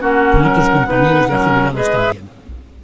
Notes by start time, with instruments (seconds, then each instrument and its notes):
0.00 bassoon A#3, clarinet C#4, oboe F#4, flute F#5
0.43 bassoon F#3, oboe A#4
0.85 bassoon B3, clarinet D#4, oboe B4
1.28 bassoon F#3, clarinet C#4, oboe A#4
1.71 bassoon G#3, clarinet G#4, oboe B4, flute D#5
1.95 flute E5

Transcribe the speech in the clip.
con otros compañeros ya jubilados también.